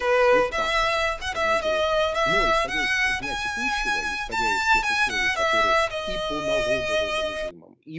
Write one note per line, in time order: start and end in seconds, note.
0.00 0.51 B4
0.51 1.18 E5
1.21 1.34 F#5
1.34 1.61 E5
1.61 2.14 D#5
2.14 2.67 E5
2.68 3.21 F#5
3.22 4.29 G#5
4.31 4.83 A5
4.83 5.09 G#5
5.09 5.35 F#5
5.35 5.89 E5
5.90 7.50 D#5